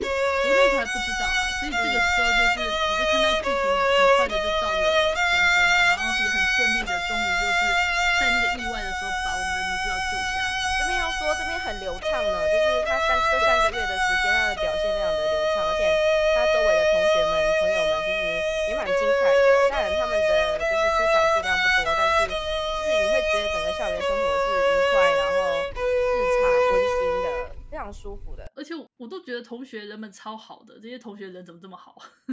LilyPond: \new Staff \with { instrumentName = "violin" } { \time 4/4 \tempo 4 = 70 cis''4 fis''4 f''4 dis''4 | cis''4 dis''4 f''4 fis''4 | f''2 fis''2~ | fis''2 dis''4 e''4 |
fis''4 dis''2.~ | dis''2 cis''4 dis''4 | e''4 fis''8 e''8 dis''2 | cis''2 b'2 | }